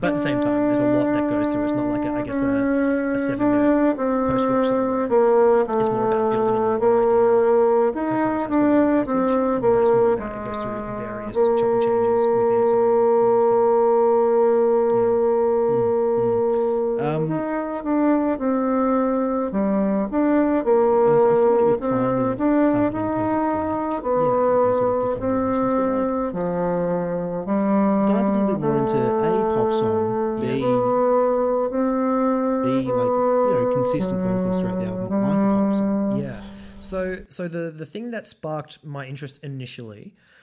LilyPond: \new Staff \with { instrumentName = "bassoon" } { \time 4/4 \tempo 4 = 53 d'2 cis'4 d'8 c'8~ | c'8 ais8 a4 ais4 dis'8 d'8 | c'8 ais8 gis4 ais2~ | ais2.~ ais16 dis'8 d'16~ |
d'16 c'4 g8 d'8 ais4 c'8 d'16~ | d'16 dis'4 b4 c'4 f8.~ | f16 g4 a4.~ a16 b4 | c'4 b4 fis4 g4 | }